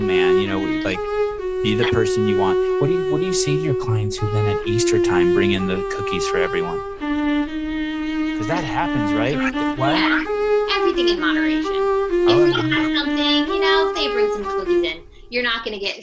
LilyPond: \new Staff \with { instrumentName = "viola" } { \time 4/4 \tempo 4 = 129 fis'4 dis'4 gis'4 fis'4~ | fis'1~ | fis'4 gis'4 f'2 | g'2. d'4 |
dis'2. d'4 | c'8 d'8 dis'4 gis'4 g'8 f'8 | dis'4 g'4 f'4 dis'4 | d'4 g'4 gis'4 g'8 f'8 | }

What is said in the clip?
man. You know, like be the person you want. What do you What do you say to your clients who then at Easter time bring in the cookies for everyone? Because that happens, right? What? Yeah. Everything in moderation. Oh, If you have something, you know, if they bring some cookies in, you're not going to get